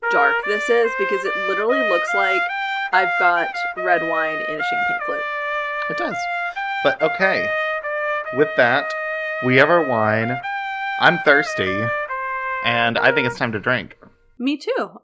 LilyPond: \new Staff \with { instrumentName = "trumpet" } { \time 4/4 \tempo 4 = 144 ais'4 d''4 c''4 d''4 | dis''4 f''4 g''4 f''4 | g''8 f''8 dis''2 f''4 | d''2~ d''8. f''4 g''16~ |
g''8. f''8 dis''4. d''4 dis''16~ | dis''1~ | dis''8 f''8 g''2 f''8 dis''8 | d''4 c''2 ais'4 | }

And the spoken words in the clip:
dark this is because it literally looks like I've got red wine in a champagne flute. It does. But okay. With that, we have our wine. I'm thirsty, and I think it's time to drink. Me too.